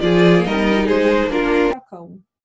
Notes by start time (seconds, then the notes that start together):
0.00 F3 F4 G#4 D5
0.43 G3 D#4 A#4 D#5
0.86 G#3 G#4 C5
1.27 A#3 D4 F4 A#4